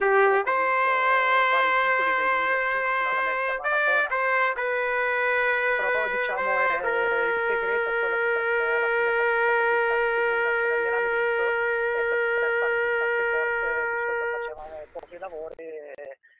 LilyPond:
\new Staff \with { instrumentName = "trumpet" } { \time 4/4 \tempo 4 = 132 g'4 c''2.~ | c''1 | d''4 c''4 b'2~ | b'2 c''4 ais'4~ |
ais'1~ | ais'1~ | ais'1~ | ais'1 | }